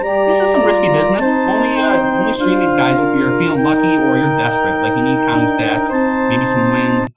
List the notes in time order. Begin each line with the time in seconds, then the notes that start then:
0.00 G3 G4 D5 A#5
0.57 F4
1.17 C4 D#4 C5 A5
1.75 G5
2.37 D4 F4 F5
2.96 A#4
3.54 D#4 G5
5.31 D4
5.88 C4 C5 A5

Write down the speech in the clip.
this is some risky business. Only uh, only stream these guys if you're feeling lucky or you're desperate, like you need counting stats, maybe some wins.